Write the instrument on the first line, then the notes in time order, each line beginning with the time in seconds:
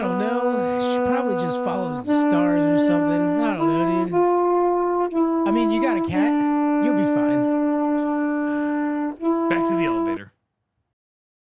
saxophone
0.00 B3
2.03 D4
3.56 E4
4.08 F4
5.08 E4
6.09 D4
9.17 E4